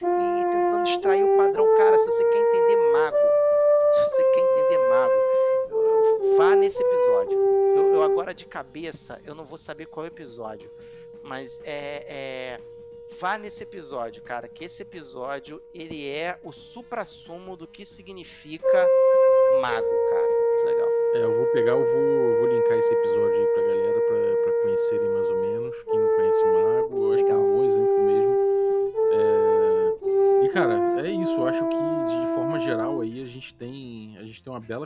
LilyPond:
\new Staff \with { instrumentName = "horn" } { \time 4/4 \tempo 4 = 58 f'4 g'8 a'8 ais'4 d''4 | c''4. a'8 g'8 b'8 g'4 | ais'1~ | ais'1~ |
ais'2 c''4 ais'4~ | ais'1~ | ais'4 a'4 g'2 | a'4 g'8 f'8 e'2 | }